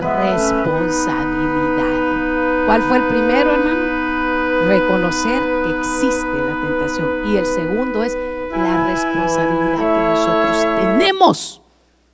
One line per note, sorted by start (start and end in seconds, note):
0.00 0.29 G#3
0.00 0.33 B3
0.00 9.78 B4
0.00 0.65 E5
0.29 0.62 A3
0.29 0.67 C#4
0.64 8.47 B3
0.64 8.49 D#4
0.64 8.47 F#5
8.49 9.14 E4
8.49 11.07 E4
8.49 9.78 G#5
9.14 9.76 E3
9.76 11.06 A3
9.76 11.07 C#5
9.76 11.07 E5